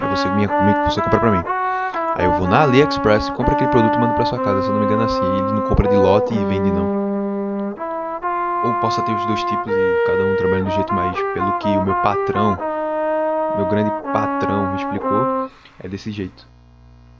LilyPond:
\new Staff \with { instrumentName = "trombone" } { \time 4/4 \tempo 4 = 124 cis'4 d'4 e'4 fis'4 | e'8 d'8 cis'2 d'4~ | d'4 c'2. | b4 g2. |
e'4 f'2. | ais'2 dis'8 f'8 g'8 f'8 | dis'8 f'8 g'8 f'8 dis'2~ | dis'4 cis'2 c'4 | }